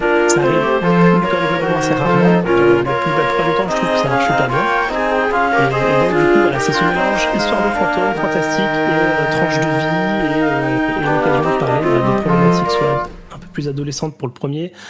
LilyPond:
<<
  \new Staff \with { instrumentName = "clarinet" } { \time 4/4 \tempo 4 = 147 ais'4 c''2 cis''4 | c''2 ais'4 cis''4~ | cis''4 dis''4 f''4 g''4 | gis''8 g''8 f''4 dis''4 f''4 |
g''2 f''2 | g''1~ | g''4. f''8 g''4. f''8 | dis''2. d''4 | }
  \new Staff \with { instrumentName = "viola" } { \time 4/4 f'4. g'8 a'4 ais'4~ | ais'4 a'4 f'4 ais'4~ | ais'4 gis'2 cis''4 | gis'4. ais'8 c''4 f'4 |
ais'4 c''2 ais'4~ | ais'1~ | ais'2. g'4~ | g'4 f'8 g'8 a'4 ais'4 | }
  \new Staff \with { instrumentName = "trombone" } { \time 4/4 d'4 c'4 f'2 | fis'4 f'8 dis'8 cis'4 f'4~ | f'4 dis'4 cis'8 dis'8 f'4 | dis'4 f'8 g'8 gis'2 |
g'8 f'8 dis'2 d'4 | dis'1~ | dis'2. d'4 | dis'8 d'8 c'4 f'2 | }
  \new Staff \with { instrumentName = "cello" } { \time 4/4 ais4 a4 f4 ais4 | dis4 f4 ais,4 ais4~ | ais4 c'4 cis'8 c'8 ais4 | c'4 cis'4 c'4 d'4 |
dis'8 d'8 c'8 ais8 gis4 ais4 | dis1~ | dis4 dis'2 b4 | c'8 ais8 a8 g8 f4 ais4 | }
>>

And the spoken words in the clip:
Ça arrive quand même globalement assez rarement. La plupart du temps, je trouve que ça marche super bien. Et, donc du coup, voilà, c'est ce mélange histoire de fantôme, fantastique et tranche de vie et, et l'occasion de parler bah, de problématiques soit un peu plus adolescentes pour le premier,